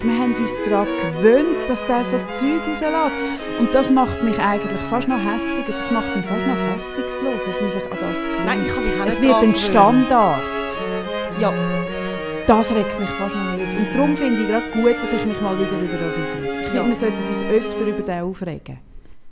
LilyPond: <<
  \new Staff \with { instrumentName = "violin" } { \time 4/4 \tempo 4 = 106 b'4. cis''8 dis''2 | f''4 fis''4 dis''4 e''4~ | e''4 gis''4 fis''4 e''4 | dis''2 e''4 fis''4 |
gis''2 e''4 dis''4 | cis''4 dis''2 f''8 fis''8 | gis''4 fis''4 f''4 dis''4 | fis''4 f''4 dis''2 | }
  \new Staff \with { instrumentName = "violin" } { \time 4/4 fis'4 gis'8 ais'8 b'2~ | b'4 ais'4 gis'2~ | gis'4 cis''2 ais'4 | b'2~ b'8 ais'8 b'4~ |
b'8 cis''8 dis''4 cis''4. c''8 | cis''2 c''4 cis''4 | ais'2~ ais'8 gis'8 fis'4 | gis'2 ais'4 gis'4 | }
  \new Staff \with { instrumentName = "viola" } { \time 4/4 dis'4 e'4 fis'4 gis'4~ | gis'4 cis'4 dis'4 cis'4~ | cis'4 e'4 cis'4 fis'4~ | fis'2 e'4 fis'4 |
e'4 dis'4 gis'4 a'8 gis'8~ | gis'4 ais'4 gis'2 | dis'2 d'4 dis'4~ | dis'4 cis'2 c'4 | }
  \new Staff \with { instrumentName = "cello" } { \time 4/4 b,4 b4. a8 gis8 fis8 | gis4 ais4 c'4 cis'4 | cis4 cis'4 ais4 fis4 | b2 cis'4 dis'4 |
e'4 c'4 cis'4 fis8 gis8 | f4 fis8 dis8 gis4 cis'4 | fis8 f8 dis'4 ais4 dis4 | c'4 cis'4 g4 gis4 | }
>>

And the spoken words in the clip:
Wir haben uns daran gewöhnt, dass der so Zeug rauslässt. Und das macht mich eigentlich fast noch hässiger, das macht mich fast noch fassungsloser, dass man sich an das gewöhnt. Nein, ich habe mich auch es nicht wird daran ein. Standard. Ja, Das regt mich fast noch mehr auf. Und darum finde ich gerade gut, dass ich mich mal wieder über das aufrege. Ich Ja. finde, wir sollten uns öfter über den aufregen.